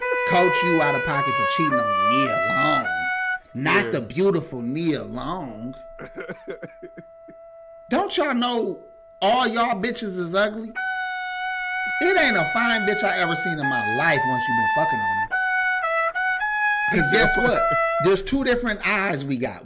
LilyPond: \new Staff \with { instrumentName = "trumpet" } { \time 4/4 \tempo 4 = 106 b'2 cis''4 d''4 | e''4 fis''4 e''2~ | e''1~ | e''1~ |
e''2. fis''4~ | fis''1 | gis''4 a''2 fis''4 | e''8 fis''8 gis''4 fis''4 e''4 | }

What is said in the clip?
coach you out of pocket for cheating on Nia Long, not the beautiful Nia Long. Don't y'all know all y'all bitches is ugly? It ain't a fine bitch I ever seen in my life once you've been fucking on her. Cause guess what? There's two different eyes we got.